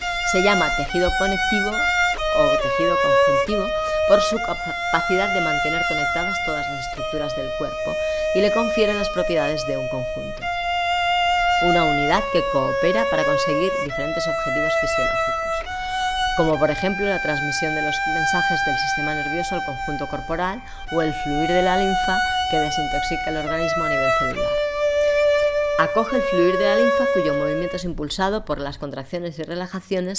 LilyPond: \new Staff \with { instrumentName = "violin" } { \time 4/4 \tempo 4 = 69 f''4 fis''4 f''8 dis''8 cis''4 | dis''4 f''2. | dis''1 | f''2 cis''2 |
e''2 fis''4 g''4~ | g''1 | fis''2. e''4 | d''2 cis''2 | }